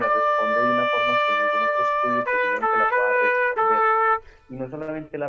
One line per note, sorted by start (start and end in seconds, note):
0.00 2.26 D5
2.26 2.58 B4
2.61 2.91 A4
2.91 3.55 B4
3.56 4.21 A4